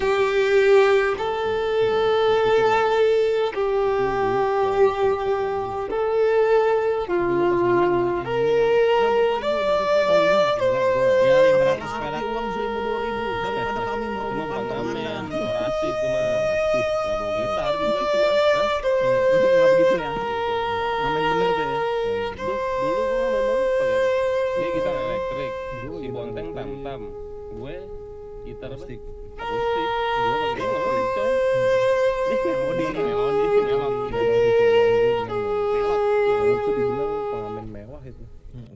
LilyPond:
\new Staff \with { instrumentName = "violin" } { \time 4/4 \tempo 4 = 51 g'4 a'2 g'4~ | g'4 a'4 f'4 ais'4 | d''4 c''4 ais'2~ | ais'4 dis''2 d''4 |
c''4 ais'2 c''4~ | c''2 gis'2~ | gis'4 ais'4 c''2 | gis'4 ais'4 gis'2 | }